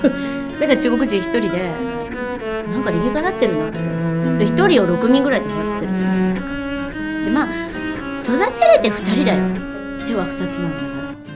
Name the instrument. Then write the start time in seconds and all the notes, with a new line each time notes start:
cello
0.00 C#4
0.53 D#4
1.06 E4
1.58 A#3
2.13 B3
2.40 A3
2.64 G#3
3.19 A3
3.73 E3
4.74 B3
5.31 G#3
5.83 F#3
6.38 C#4
6.92 D#4
7.42 E4
7.72 D#4
7.99 C#4
8.25 B3
8.49 A#3
8.78 G#3
9.02 F#3
9.57 C#4